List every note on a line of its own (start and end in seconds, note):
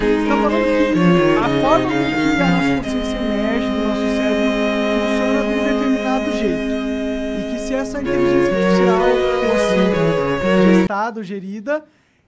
0.00 0.91 G#3
0.00 0.22 C4
0.00 0.47 D#4
0.00 0.20 G#4
0.24 0.48 C#4
0.24 0.48 A#4
0.47 0.96 D#4
0.47 8.50 G#4
0.47 0.94 C5
0.94 1.18 F3
0.94 1.44 F4
0.94 1.42 C#5
1.18 1.41 D#3
1.41 1.65 C#3
1.41 2.36 D#4
1.41 1.88 D#5
1.66 1.87 C3
1.87 2.11 C#3
1.87 2.82 F5
2.14 2.37 D#3
2.36 2.59 F3
2.36 2.84 C#4
2.59 2.83 C#3
2.82 8.03 G#3
2.82 8.03 C4
2.82 8.02 D#5
8.03 8.50 C#3
8.03 8.51 F4
8.03 8.99 C#5
8.50 8.97 F#3
8.50 9.46 F#4
8.50 8.97 A#4
8.97 9.19 B3
8.97 10.39 B4
8.97 9.92 D#5
9.19 9.43 A#3
9.44 9.67 G#3
9.44 10.41 G#4
9.68 9.91 F#3
9.92 10.17 E3
9.92 10.86 C#5
10.17 10.41 C#3
10.42 10.87 F#3
10.42 10.64 F#4
10.42 10.87 A#4
10.64 10.87 E4